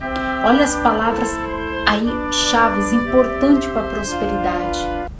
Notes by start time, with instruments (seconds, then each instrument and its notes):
0.00 clarinet C4, bassoon C4, oboe G4, flute E5
0.49 bassoon B3, clarinet D4, flute D5
0.99 bassoon A3, oboe A4, flute C5
1.06 clarinet E4
1.48 oboe C5
2.02 bassoon B3, clarinet D4, flute D5, oboe D5
3.03 bassoon C4, clarinet G4, flute E5
3.55 oboe C5
4.05 bassoon D4, clarinet F4, flute F5
4.60 oboe B4